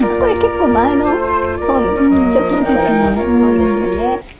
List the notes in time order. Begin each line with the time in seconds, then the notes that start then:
0.00 A#2 F4 A#4 D5
0.52 A#3
1.04 A3 C5
1.56 A#3 A#4 D5
2.09 F#3 A#3 D#5
2.37 F3
2.63 D#3 D#4 G5
3.13 A#3 F4 C#5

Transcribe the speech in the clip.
これ結構前の本、うん、初期の頃の本ですよね。